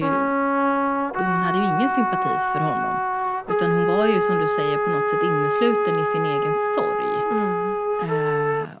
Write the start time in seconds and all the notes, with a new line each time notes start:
0.01 C#4
1.13 F#4
3.48 G#4
8.08 A4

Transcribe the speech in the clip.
ju, hon hade ju ingen sympati för honom. Utan hon var ju, som du säger, på något sätt innesluten i sin egen sorg. Eh,